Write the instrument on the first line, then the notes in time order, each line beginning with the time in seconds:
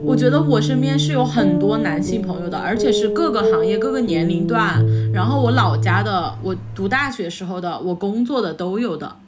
tuba
0.00 D3
1.37 D4
2.06 F#3
2.73 G#3
3.38 A3
4.07 E3
4.73 A2